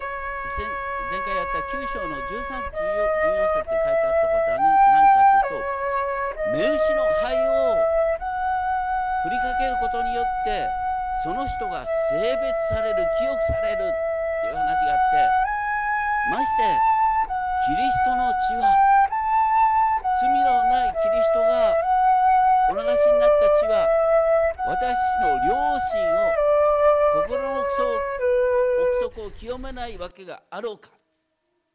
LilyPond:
\new Staff \with { instrumentName = "flute" } { \time 4/4 \tempo 4 = 66 cis''2. dis''4 | e''4 g''4 cis''4 dis''4 | e''4 fis''2.~ | fis''4 e''2. |
fis''4 gis''4 a''4 fis''4~ | fis''8 g''8 a''4 fis''4 e''4 | fis''4 d''4 e''4 fis''4~ | fis''8 e''8 d''4 cis''4 b'4 | }